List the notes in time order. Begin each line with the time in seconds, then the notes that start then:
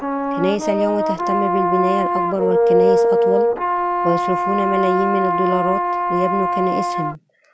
0.00 C#4
0.58 D#4
1.18 F4
2.36 A#3
3.57 F4